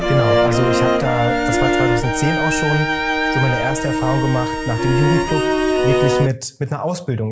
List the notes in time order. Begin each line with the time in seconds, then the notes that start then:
0.00 A#3 F4 D5
0.52 C4 D#5
1.02 D4 A#4 F5
1.52 F4
2.02 D#4 G5
3.77 A#5
4.76 C#4 F4
5.26 D#4 F#4 D#5
5.76 B3